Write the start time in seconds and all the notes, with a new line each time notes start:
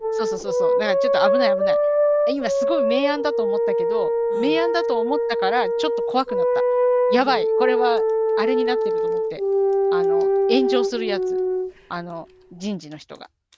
0.00 A4
0.44 B4
0.83 C#5
1.58 D5
2.38 C#5
3.15 A#4
6.26 B4
7.24 A4
9.36 G4
10.93 F#4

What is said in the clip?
そうそうそうそう。だからちょっと危ない危ない。今すごい明暗だと思ったけど、うん明暗だと思ったから、ちょっと怖くなった。やばい。これは、あれになってると思って。あの、炎上するやつ。あの、人事の人が。